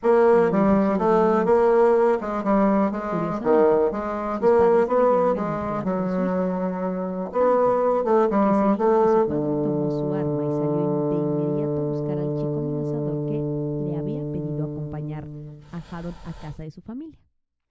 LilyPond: \new Staff \with { instrumentName = "bassoon" } { \time 4/4 \tempo 4 = 123 ais4 g4 a4 ais4~ | ais8 gis8 g4 gis4 dis4 | gis4 ais4 b4 gis4 | fis2. b4~ |
b8 a8 g4 a4 d4~ | d1~ | d1~ | d1 | }